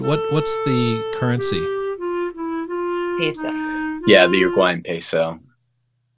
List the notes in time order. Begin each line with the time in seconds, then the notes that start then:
0.00 A4
1.36 G4
1.97 F4
2.34 E4
2.67 F4
3.33 D#4
4.00 F4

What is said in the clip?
What what's the currency? Peso. Yeah, the Uruguayan peso.